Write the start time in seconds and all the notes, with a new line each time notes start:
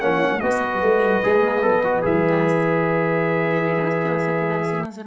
0.00 A#3 C#4 C#5 F#5
0.40 B3 F#4 B4 D#5
0.81 A3
1.23 G#3 G#4
1.61 B3 A4
1.83 F#4
2.02 E3 G#4 E5